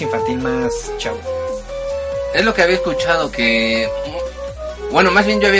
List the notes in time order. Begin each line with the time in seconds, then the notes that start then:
0.02 A4
0.41 A#4
0.84 G#4
1.01 A#4
1.24 C5
1.66 C#5
2.49 C5
3.31 C#5
4.11 C5
4.34 C#5
4.56 D#5
4.77 G#4
4.96 A#4
5.15 C5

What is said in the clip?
infantil, más chavo. Es lo que había escuchado que... Bueno, más bien yo había